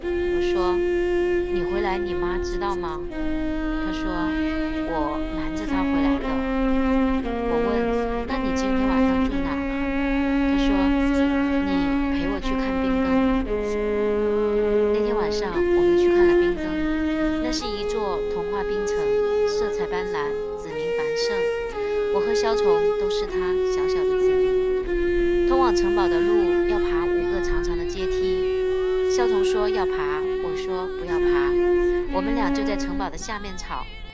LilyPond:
\new Staff \with { instrumentName = "viola" } { \time 4/4 \tempo 4 = 58 f'2. dis'4~ | dis'4. cis'8 c'4 ais4 | c'4 cis'2. | c'4 gis2 f'4 |
dis'4 gis'2. | ais'4 gis'4. fis'4. | f'2. fis'4~ | fis'2 f'4 cis'4 | }